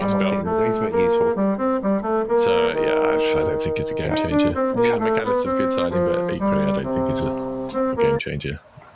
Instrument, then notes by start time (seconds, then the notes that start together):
bassoon
0.00 G3
0.44 A3
0.91 A#3
1.35 G3
1.57 C4
1.82 G3
2.01 A3
2.28 A#3
2.72 D#3
4.09 D#4
4.30 D4
4.54 C4
4.75 A#3
4.99 A3
5.24 B3
5.44 C4
5.90 F3
6.39 G3
6.82 C3
7.72 C4
7.96 A#3